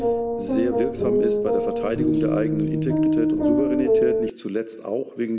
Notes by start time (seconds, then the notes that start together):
0.00 A#3
0.47 C4
0.71 A#3
0.99 G#3
1.46 A#3
1.95 D#3
2.89 D#4
3.39 D4
3.84 A3